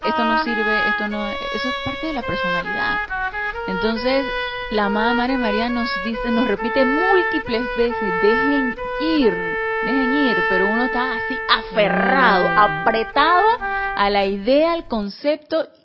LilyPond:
\new Staff \with { instrumentName = "oboe" } { \time 4/4 \tempo 4 = 137 dis'4 gis'4. cis''4.~ | cis''4 c''4 gis'4 fis'8 gis'8 | ais'4 b'2 ais'4 | b'4 cis''4 b'4 a'4~ |
a'4 b'4 a'2 | b'4 a'2.~ | a'2. g'4~ | g'2 a'4 g'4 | }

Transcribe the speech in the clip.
esto no sirve, esto no, eso es parte de la personalidad. Entonces, la amada Madre María nos dice, nos repite múltiples veces, dejen ir, dejen ir, pero uno está así aferrado, mm. apretado a la idea, al concepto